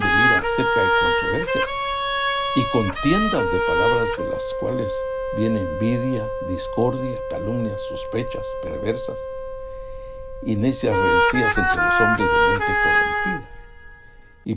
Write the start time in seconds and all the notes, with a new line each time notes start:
0.00 G#4
0.42 A#4
1.46 C5
1.66 C#5
2.95 D#5
3.37 A#4
4.17 C5
10.91 A#4
11.33 G#4
11.54 F#4
11.76 F4
12.18 A#4
12.59 G#4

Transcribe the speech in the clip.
delira acerca de controversias y contiendas de palabras de las cuales viene envidia, discordia, calumnias, sospechas perversas y necias rencillas entre los hombres de mente corrompida y